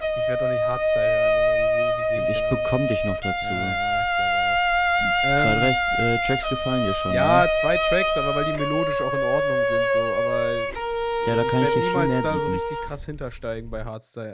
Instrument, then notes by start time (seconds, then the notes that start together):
violin
0.00 D#5
3.21 F5
6.42 D#5
8.58 C#5
10.74 A#4